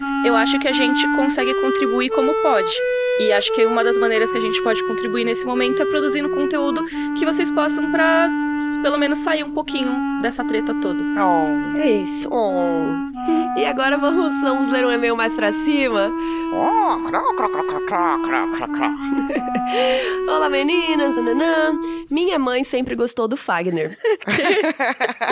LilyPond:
\new Staff \with { instrumentName = "clarinet" } { \time 4/4 \tempo 4 = 87 cis'4 d'4 g'4 a'4 | b'4 a'8 g'8 fis'2 | g'4 fis'8 e'8 d'2~ | d'2 cis'4 d'4~ |
d'2 cis'4 b4 | cis'2 dis'4 e'4~ | e'4 fis'4 e'4 d'8 cis'8 | b4 fis'4 e'2 | }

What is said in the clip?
eu acho que a gente consegue contribuir como pode. E acho que uma das maneiras que a gente pode contribuir nesse momento é produzindo conteúdo que vocês possam para pelo menos sair um pouquinho dessa treta toda. Oh. É isso. Oh. e agora vamos, vamos ler um e-mail mais pra cima? Olá, meninas! Nananã. Minha mãe sempre gostou do Fagner.